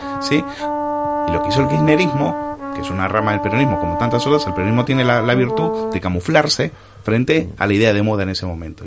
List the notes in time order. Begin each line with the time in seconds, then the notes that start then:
0.00 C#4
0.58 D4
2.58 C#4
3.15 D4
4.89 E4
5.31 G3
5.45 A3